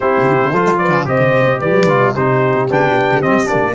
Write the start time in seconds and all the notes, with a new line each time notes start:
0.00 C4 E4 G4 C5
0.51 F3 F4 A4
0.77 B4 D5
1.05 C3 G4 C5 D#5
1.58 G3 B4 D5
1.88 F4
2.14 C3 D#4 G4 C5
2.70 B3 D4 G5
3.22 C4 D#5
3.45 A#3 D4 D5